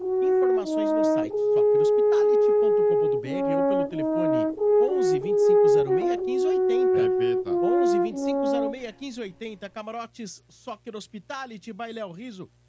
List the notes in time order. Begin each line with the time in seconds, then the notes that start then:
0.00 F#4
0.62 D#4
1.30 G#4
3.23 C#4
3.89 D#4
4.57 G#4
4.87 F#4
5.21 G#4
5.86 F#4
6.00 F4
6.17 F#4
7.45 F4
8.10 C#4